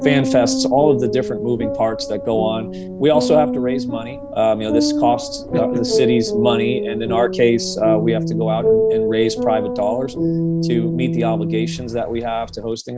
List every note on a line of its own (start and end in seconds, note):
0.00 0.78 C4
0.79 1.57 G#3
1.59 2.35 C#4
2.35 3.12 F#3
3.12 3.88 B3
3.88 4.66 C#4
4.69 5.08 D4
5.08 5.47 C#4
5.51 5.88 B3
5.88 6.26 A3
6.26 7.04 G#3
7.06 7.81 F#3
7.81 8.59 E3
8.61 9.36 A3
9.36 10.14 B3
10.15 11.71 E3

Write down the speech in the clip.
fan fests, all of the different moving parts that go on. We also have to raise money. Um, you know, this costs uh, the city's money, and in our case, uh, we have to go out and, and, raise private dollars to meet the obligations that we have to hosting